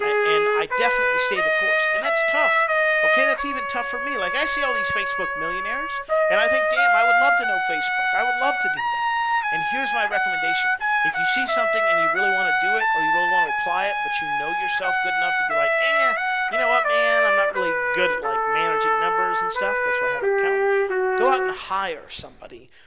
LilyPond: \new Staff \with { instrumentName = "trumpet" } { \time 4/4 \tempo 4 = 89 gis'4 b'4 dis''4 e''4 | dis''4 cis''2.~ | cis''4 dis''4 f''4 fis''4~ | fis''4 ais''4 gis''4 fis''4 |
gis''8 fis''8 e''4 fis''4 a''4 | gis''2 fis''4 e''4 | fis''8 e''8 d''4 b'4 a'4~ | a'4 b'4 g'4 fis'4 | }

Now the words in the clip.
I, and I definitely stay the course. And that's tough. Okay, that's even tough for me. Like I see all these Facebook millionaires, and I think, damn, I would love to know Facebook. I would love to do that. And here's my recommendation. If you see something and you really want to do it or you really want to apply it, but you know yourself good enough to be like, eh, you know what, man, I'm not really good at like managing numbers and stuff. That's why I have an accountant. Go out and hire somebody